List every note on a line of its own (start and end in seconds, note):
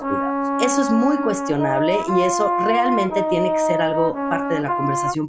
0.00 1.55 C#4
1.56 2.07 D#4
2.07 3.09 F4
3.09 4.12 D#4
4.12 4.64 C#4
4.67 5.14 F4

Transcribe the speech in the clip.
cuidados. Eso es muy cuestionable y eso realmente tiene que ser algo parte de la conversación